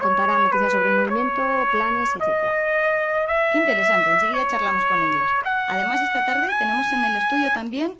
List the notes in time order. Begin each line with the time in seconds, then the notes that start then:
0.00 C#5
0.52 B4
1.09 C#5
2.19 D#5
3.27 E5
4.33 C#5
5.44 F#5
6.48 G#5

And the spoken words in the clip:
contará noticias sobre el movimiento, planes, etcétera. Qué interesante, enseguida charlamos con ellos. Además, esta tarde tenemos en el estudio también